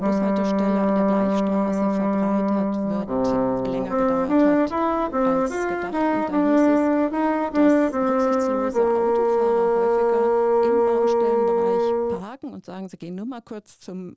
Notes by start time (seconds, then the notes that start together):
0.00 G3
3.06 C3
3.89 C4
4.28 D4
4.70 E4
5.11 C4
5.49 F4
5.92 D#4
6.30 D4
7.11 D#4
7.52 D4
7.91 C4
8.73 A#3